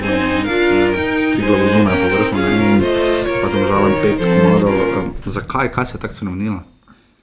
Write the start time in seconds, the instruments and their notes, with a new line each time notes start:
0.00 cello C4, viola D#4, violin C5 G#5
0.43 cello D4, viola F4, violin A#4 F5
0.92 cello D#4, viola D#4, violin G5
1.40 cello G#3, violin C5 G#5
1.85 cello A#3, viola C#4, violin A#4 G5
2.10 cello C4, viola D#4
2.32 cello C#4, viola F4, violin G#4 F5
2.57 violin A#4
2.78 cello A3, violin C5 D#5
3.23 cello A#3, violin A#4 C#5
3.51 violin C5
3.72 cello D#3, viola F#4, violin C#5
3.96 viola D#4
4.17 cello F3, viola C4, violin A4 C5
4.42 viola C#4
4.56 viola D#4
4.64 cello A#2, viola C#4, violin F4 A#4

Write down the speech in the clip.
glavo, e, tri glavo zunaj po vrhu ne? in pa domžala pet komadov. E, zakaj, kaj se je tako spremenilo?